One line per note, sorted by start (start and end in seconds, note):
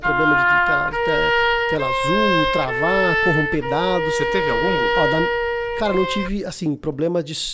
0.02 0.91 F4
0.91 1.78 A#4
1.78 2.67 C5
2.67 3.56 A4
3.61 5.84 A#4
5.84 6.29 C5